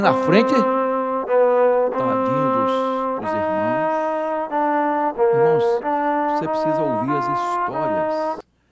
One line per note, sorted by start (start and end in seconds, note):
0.02 1.27 C4
1.27 1.91 B3
1.93 3.22 C4
3.22 4.50 D#4
4.50 5.14 D4
5.16 5.81 A#3
5.81 6.44 D4
6.44 7.07 D#4
7.07 7.71 F4
7.72 8.37 D#4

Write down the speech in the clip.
na frente, tadinho dos, dos irmãos. Irmãos, você precisa ouvir as histórias